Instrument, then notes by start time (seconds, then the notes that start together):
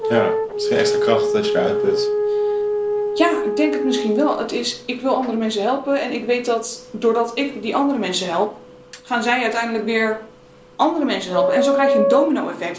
horn
0.00 A4
0.50 G#4
4.41 B4
11.31 C#5